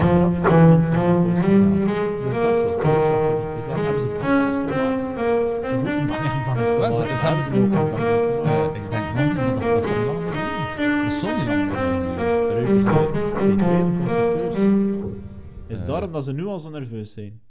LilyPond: \new Staff \with { instrumentName = "double bass" } { \time 4/4 \tempo 4 = 128 f4 e4 f4 g4 | gis4 ais4 dis2 | gis4 cis'4 c'4 ais4 | c'8 d'8 dis'4 ais4 dis'4 |
g8 dis8 ais4 dis4 dis'8 d'8 | c'8 ais8 gis4 dis'4 d'4 | dis'8 d'8 c'4 ais4 g8 dis8 | gis8 g8 f4 ais4 g4 | }